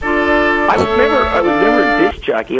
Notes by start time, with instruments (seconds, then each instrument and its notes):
0.01 bassoon D4, clarinet F4, oboe A4, flute D5
0.71 bassoon A3, clarinet A4, oboe C#5, flute E5
1.43 bassoon D4, oboe D5, flute F5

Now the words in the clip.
I was never, I was never a disc jockey.